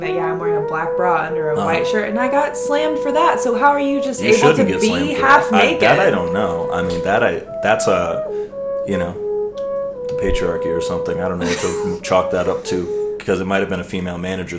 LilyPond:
\new Staff \with { instrumentName = "horn" } { \time 4/4 \tempo 4 = 145 fis'4 gis'8 ais'8 b'4 ais'4 | b'4 cis''4 b'2~ | b'4 cis''4 b'4 ais'4 | b'1~ |
b'2 e''4. dis''8 | gis'8 cis''4 c''8 gis'4 cis''4 | b'2.~ b'8 a'8 | gis'4 cis''4 b'8 a'8 gis'4 | }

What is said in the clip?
that yeah, I'm wearing a black bra under a Uh-huh. white shirt, and I got slammed for that. So how are you just You able to be half that. I, naked? that I don't know. I mean, that I that's a you know the patriarchy or something. I don't know what to chalk that up to because it might have been a female manager